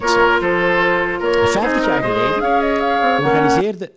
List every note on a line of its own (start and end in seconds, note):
0.00 0.40 A#3
0.00 1.61 F4
0.00 0.41 A#4
0.00 0.39 C#5
0.40 1.20 F3
0.40 1.19 A4
0.40 1.21 C5
1.19 1.60 A#3
1.19 1.59 A#4
1.19 1.62 C#5
1.60 2.01 C4
1.60 2.01 D#4
1.60 1.81 G#4
1.60 2.40 D#5
1.81 2.01 A#4
2.01 2.41 G#3
2.01 3.23 G#4
2.01 2.42 C5
2.40 3.01 C#4
2.40 3.61 C#5
2.40 2.60 F5
2.61 2.80 D#5
2.80 3.20 F5
3.01 3.21 C4
3.21 3.61 A#3
3.21 3.61 C#4
3.21 3.61 F#5